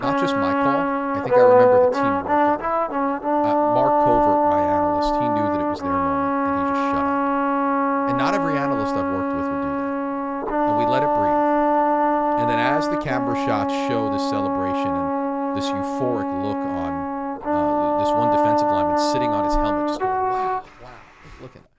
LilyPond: \new Staff \with { instrumentName = "trombone" } { \time 4/4 \tempo 4 = 93 cis'2 b4 cis'8 d'8 | e'8 cis'8 d'2.~ | d'4 cis'2.~ | cis'1~ |
cis'16 d'2.~ d'8.~ | d'16 cis'2.~ cis'8.~ | cis'2. d'4~ | d'2. fis'4 | }